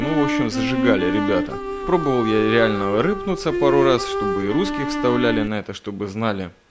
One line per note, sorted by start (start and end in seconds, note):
0.00 0.49 D4
0.51 0.97 C4
0.97 1.47 D4
1.50 3.49 G4
3.49 3.97 F4
3.97 4.47 G4
4.48 5.47 D4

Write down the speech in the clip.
Ну, в общем, зажигали ребята. Пробовал я реально рыпнуться пару раз, чтобы и русских вставляли на это, чтобы знали